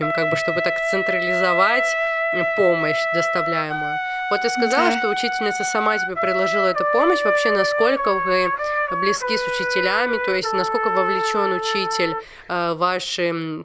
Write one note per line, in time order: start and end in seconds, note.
0.00 3.67 E5
3.68 6.13 F#5
6.15 6.74 E5
6.74 7.96 D5
7.96 8.57 C#5
8.58 8.87 D5
8.87 9.18 C#5
9.20 10.42 B4
10.42 12.26 A4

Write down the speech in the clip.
им, как бы чтобы так централизовать помощь доставляемую. Вот ты сказала, Да. что учительница сама тебе предложила эту помощь. Вообще, насколько вы близки с учителями, то есть насколько вовлечен учитель э, ваши